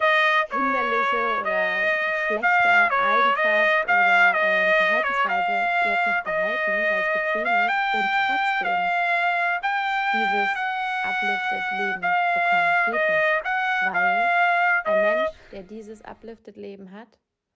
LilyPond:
\new Staff \with { instrumentName = "trumpet" } { \time 4/4 \tempo 4 = 125 dis''4 cis''2 dis''4~ | dis''4 f''4 cis''4 dis''4 | f''4 dis''4. cis''8 f''4~ | f''4 dis''2~ dis''8 f''8 |
g''2 f''2 | g''2 fis''2~ | fis''4 f''2 dis''4 | fis''4 f''2 dis''4 | }